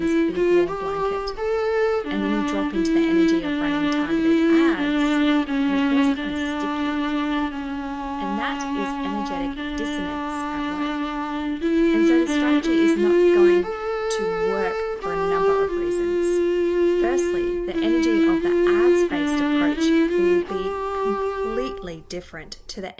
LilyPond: \new Staff \with { instrumentName = "viola" } { \time 4/4 \tempo 4 = 88 e'8 f'8 g'4 a'4 d'4 | e'4 d'4 e'4 d'4 | cis'4 d'2 cis'4~ | cis'2 d'2~ |
d'4 e'4 d'8 e'8 f'4 | a'2 g'4 f'4~ | f'2 e'4 f'4 | d'4 e'8 f'8 g'2 | }